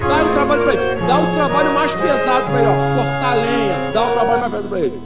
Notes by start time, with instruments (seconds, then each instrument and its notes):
0.00 double bass C#4, saxophone F4, clarinet G#4, flute C#5
0.27 double bass C4
0.48 double bass A#3, clarinet A#4
0.74 saxophone F#4, clarinet C5
0.95 double bass F3, saxophone G#4, clarinet C#5
1.46 double bass F#3, saxophone A#4, flute D#5
1.97 double bass G#3, saxophone G#4, clarinet C5
2.45 double bass C#3, clarinet C#5, flute F5
3.44 double bass C#4
3.68 double bass C4
3.94 double bass A#3, saxophone A#4, flute F#5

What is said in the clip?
Dá o um trabalho para ele. Dá o trabalho mais pesado para ele, ó. Cortar lenha. Dá o trabalho mais pesado para ele.